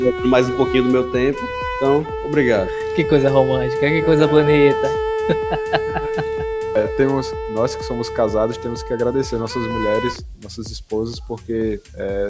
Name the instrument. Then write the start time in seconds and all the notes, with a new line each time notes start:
violin
0.00 F#4
1.33 B4
2.03 A4
9.48 B4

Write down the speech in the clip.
mais um pouquinho do meu tempo. Então, obrigado. Que coisa romântica, que coisa bonita. É, temos, nós que somos casados, temos que agradecer nossas mulheres, nossas esposas, porque é,